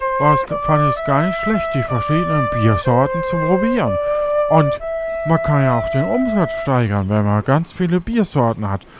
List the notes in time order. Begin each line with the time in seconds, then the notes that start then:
0.00 C5
0.49 D5
0.95 E5
1.87 D5
2.84 C5
3.83 D5
4.79 E5